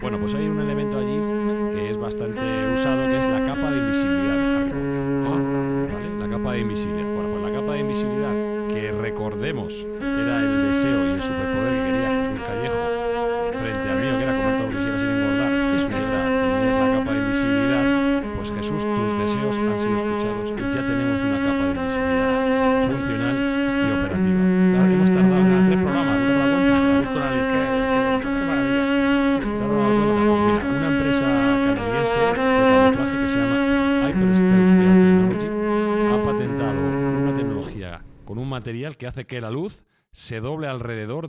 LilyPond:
\new Staff \with { instrumentName = "cello" } { \time 4/4 \tempo 4 = 51 gis2 c'4 cis'4 | cis4 gis2.~ | gis8 cis'4 c'4 ais4 c'8~ | c'8 cis'4 c'4 cis'4 gis8~ |
gis4. cis'4 c'4 cis'8~ | cis'8 fis4. cis'4 c'4 | cis'4 gis4 cis'4 ais8 c'8 | cis'4 fis4 gis4 cis4 | }